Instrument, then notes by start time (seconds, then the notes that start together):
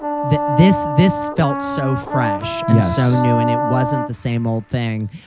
trombone
0.00 D4
1.37 C#4
2.09 D4
2.40 E4
3.09 D4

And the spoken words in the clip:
th- this this felt so fresh and Yes. so new, and it wasn't the same old thing.